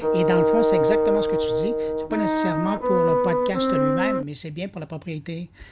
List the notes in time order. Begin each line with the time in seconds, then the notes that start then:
0.00 D#3
2.09 D#4
2.80 B3
3.53 C4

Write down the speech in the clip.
Et dans le fond, c'est exactement ce que tu dis. C'est pas nécessairement pour le podcast lui-même, mais c'est bien pour la propriété